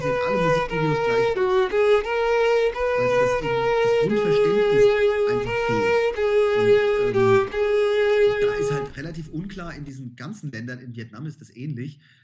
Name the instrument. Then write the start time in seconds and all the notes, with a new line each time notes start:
violin
0.00 B4
0.69 A#4
1.35 F#4
1.71 G#4
2.04 A#4
2.74 B4
3.42 A#4
4.09 G#4
5.45 A#4
6.15 G#4
7.13 G4
7.51 G#4